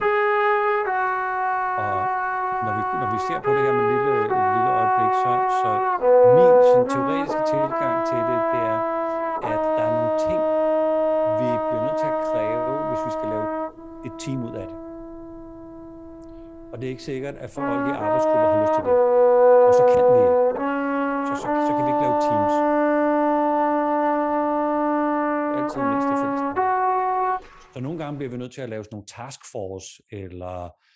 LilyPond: \new Staff \with { instrumentName = "trombone" } { \time 4/4 \tempo 4 = 70 gis'4 fis'2. | gis'4 fis'2 b4 | cis'8 dis'8 e'2 dis'4~ | dis'1 |
e'1~ | e'8 cis'8 dis'4 b2 | cis'4 d'2.~ | d'2 cis'4 fis'4 | }